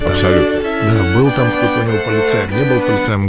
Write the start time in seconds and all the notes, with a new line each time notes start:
0.00 D4 F#4 A4 D5
0.61 C#4 E4 E5
0.94 F#5
1.22 B3 D4 D5 G5
1.85 A3 A4 C5 F#5
2.50 B3 D4 B4 G5
2.82 F#5